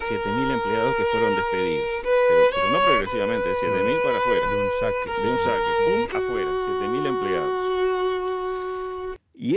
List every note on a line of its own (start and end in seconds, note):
0.00 2.03 A#4
2.04 2.51 B4
2.51 3.02 C#5
3.05 5.06 B4
5.06 6.08 A#4
6.11 9.16 F#4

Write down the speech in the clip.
7.000 empleados que fueron despedidos. Pero, pero no progresivamente, de 7.000 para afuera. De un saque. De un saque. Pum, afuera, 7.000 empleados. Y